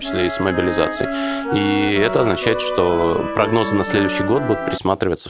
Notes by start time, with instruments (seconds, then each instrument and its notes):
0.00 clarinet C#4, bassoon C#4, oboe G#4, flute E5
0.46 bassoon C4, clarinet D#4, flute D#5
0.95 clarinet C#4, bassoon C#4, flute E5
1.43 bassoon A#3, oboe F#4, flute F#5
1.92 bassoon F#3, clarinet F#4, oboe A#4, flute E5
2.38 bassoon B3, oboe B4, flute D5
2.87 bassoon G#3, clarinet E4, flute E5
3.15 flute D5
3.33 bassoon A3, oboe A4, flute C#5
3.62 bassoon G3
3.85 bassoon F#3, clarinet D4, flute D5
4.31 bassoon E3, oboe G4, flute E5
4.57 clarinet C#4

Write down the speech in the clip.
числе и с мобилизацией. И это означает, что прогнозы на следующий год будут присматриваться